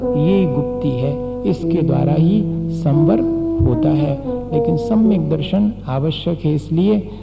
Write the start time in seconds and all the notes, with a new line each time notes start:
0.00 B3
1.59 E3
2.91 E4
3.71 D#4
3.98 C#4
4.24 B3
4.51 A#3
5.02 F#3